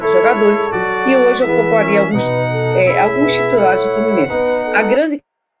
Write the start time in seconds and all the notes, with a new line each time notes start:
0.00 A3 E4 A4 C#5
0.35 G#3
0.70 F#3 F#4 D5
1.41 E3 B3 G#4 E5
1.75 C#4 A#4
2.11 B2 D#4 B4 F#5
2.51 A4
2.85 C#4 E4 G#4 E5
3.22 B3
3.57 A3 C#5 F#5
4.27 B3 D#4 B4
4.64 A4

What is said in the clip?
dos jogadores, e hoje eu pouparia alguns, é, alguns titulares do Fluminense. A grande.